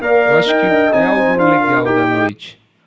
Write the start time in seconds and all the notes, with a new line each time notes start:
0.00 A#3 A#4 D5 F5
0.45 D#4 D#5 G5
0.68 D4
0.91 C4 D#4 G#5
1.14 C5
1.37 D4 F4 F5
1.60 A#4
1.85 D#4 G4 G5
2.08 D#5